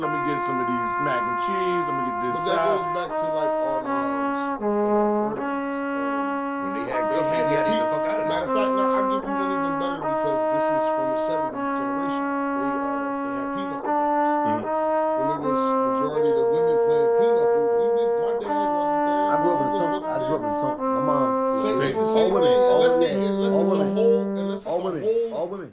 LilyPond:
\new Staff \with { instrumentName = "trombone" } { \time 4/4 \tempo 4 = 78 f'1 | dis'4 cis'4 gis4 cis'4~ | cis'4 dis'2 c'4 | cis'4 dis'2 cis'4~ |
cis'2 d'4 dis'4 | c'4 ais2. | d'2 dis'8 d'8 c'4~ | c'8 a8 b4 g2 | }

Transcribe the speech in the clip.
Let me get some of these mac and cheese. Let me get this But that goes back to like our moms and our grandmoms. Um, When they had they had we had to the get the fuck out of there. Matter of fact, now I'll give you one even better because this is from the '70s generation. They uh they had pinochle games. Mm-hmm. When it was majority of the women playing pinochle, you did. My dad wasn't there. I grew up my in the uncles I grew up in the tongue. My mom. Same, Same. the same All women. thing. All Unless women. they, unless All it's women. a whole, unless it's All a women. whole, All women.